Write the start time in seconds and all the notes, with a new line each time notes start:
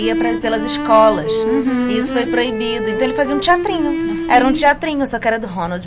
0.00 E4
0.41 D4
1.22 A3
1.65 B3
2.06 C4
2.25 E4
2.46 A4
3.24 G4
3.48 F4
3.67 E4